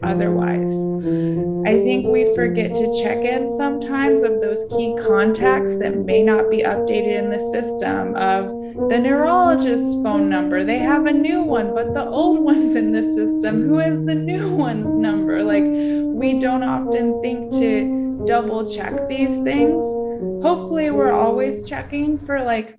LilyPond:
\new Staff \with { instrumentName = "tuba" } { \time 4/4 \tempo 4 = 89 f4. e8 f8 g8 a8 f8 | ais2 a4 ais8 a8 | g4 a4 ais2~ | ais4 b4 c'4 d'4 |
dis'4 ais4 dis'2 | dis2 dis'4 d'4 | c'4 ais4 c'4 gis4 | cis'8 c'8 ais4 fis4 gis4 | }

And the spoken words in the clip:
otherwise. I think we forget to check in sometimes of those key contacts that may not be updated in the system of the neurologist's phone number. They have a new one, but the old one's in the system. Who has the new one's number? Like, we don't often think to double check these things. Hopefully, we're always checking for like